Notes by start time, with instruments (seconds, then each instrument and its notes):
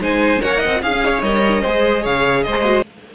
0.00 cello G#3, viola D#4, violin C5 G#5
0.40 cello A#3, viola A#4, violin C#5 F#5
0.60 cello C4, violin D#5
0.81 cello C#4, viola G#4, violin F5
1.04 violin C#5
1.22 cello G3, viola A#4, violin D#5
1.62 cello G#3, viola G#4, violin C5
2.02 cello C#3, violin C#5 F5
2.43 cello G#3, violin C5 D#5
2.64 viola F#4